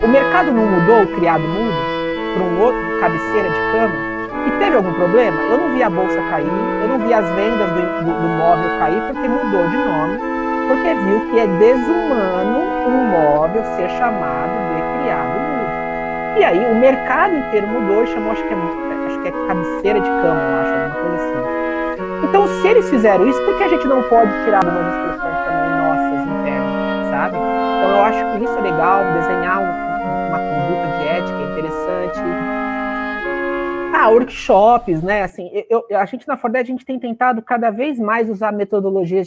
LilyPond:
<<
  \new Staff \with { instrumentName = "flute" } { \time 4/4 \tempo 4 = 56 b'2 cis''2 | d''8 cis''4 b'4 e''4 fis''8~ | fis''8 gis''4 a''4 gis''4 fis''8~ | fis''8 e''2.~ e''8~ |
e''8 b'4 cis''4 fis''8 e''8 dis''8~ | dis''8 cis''4 dis''2 f''8~ | f''8 dis''4 f''4 fis''4 f''8~ | f''4 dis''2 cis''4 | }
  \new Staff \with { instrumentName = "oboe" } { \time 4/4 gis'8 a'8 b'4. a'4. | gis'8 a'4 gis'8 a'8 b'4 cis''8~ | cis''8 b'4 a'4 b'4. | a'8 gis'2.~ gis'8~ |
gis'2~ gis'8 fis'4. | gis'8 ais'4 b'4 gis'8 fis'8 f'8~ | f'8 ais'4 c''4 f'4. | ais'2 gis'2 | }
  \new Staff \with { instrumentName = "clarinet" } { \time 4/4 e'1 | d'8 e'2.~ e'8~ | e'8 d'4 e'2 dis'8~ | dis'8 b2.~ b8~ |
b8 e'4. dis'8 cis'4 dis'8 | e'8 fis'2 dis'4 cis'8~ | cis'4. c'4 cis'4.~ | cis'2 c'4 f'4 | }
  \new Staff \with { instrumentName = "bassoon" } { \time 4/4 e8 fis8 gis8 e8 a4 a,4 | b,8 cis8 d8 e8 fis8 gis4 a8~ | a8 b4 c'4 b8 a8 b8~ | b8 e2.~ e8~ |
e8 e'8 dis'8 cis'8 b8 ais4 b8~ | b8 fis4 b4 c'4 cis'8~ | cis'8 g4 a4 ais4 gis8 | fis8 f8 fis8 dis8 gis4 cis4 | }
>>